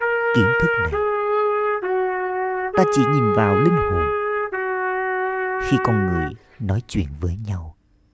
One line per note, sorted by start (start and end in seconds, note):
0.00 0.91 A#4
0.92 1.82 G#4
1.82 2.73 F#4
2.73 4.52 G#4
4.52 6.33 F#4